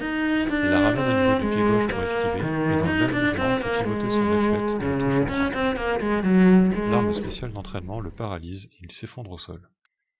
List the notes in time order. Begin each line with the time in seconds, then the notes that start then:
0.00 D#4
0.49 D4
0.96 C4
1.41 G#3
1.91 A#3
2.41 D#3
2.86 D#4
3.12 D4
3.37 C4
3.61 A#3
3.84 G#3
4.80 C#3
5.28 C#4
5.54 C4
5.76 A#3
6.00 G#3
6.23 F#3
6.74 G#3